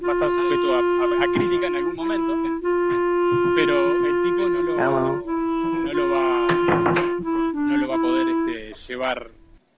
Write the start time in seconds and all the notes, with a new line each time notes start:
0.00 F4
1.96 E4
2.61 F4
5.24 E4
5.90 F4
7.22 E4
7.53 D4
7.89 E4